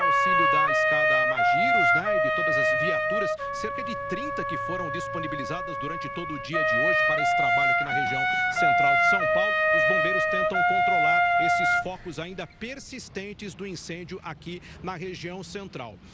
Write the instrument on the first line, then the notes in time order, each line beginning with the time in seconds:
trumpet
0.00 C#5
0.67 D#5
1.36 F5
2.04 D#5
3.38 C#5
6.52 D#5
7.18 F5
7.88 F#5
8.55 F5
9.19 D#5
10.53 F5